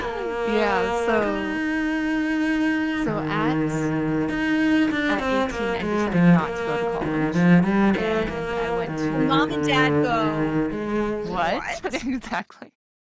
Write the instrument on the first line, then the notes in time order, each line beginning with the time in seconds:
cello
0.00 A#3
1.23 D#4
3.07 D#3
4.29 D#4
4.91 D4
5.19 C4
5.50 A#3
5.81 G#3
6.13 F3
6.39 A#3
7.04 D#3
7.34 F3
7.63 G3
7.96 A3
8.28 A#3
8.87 D#3
9.50 D3
10.09 D#3
10.71 G#3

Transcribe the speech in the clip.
yeah, so so at at 18 I decided not to go to college and I went to And mom and dad go, What? What? exactly.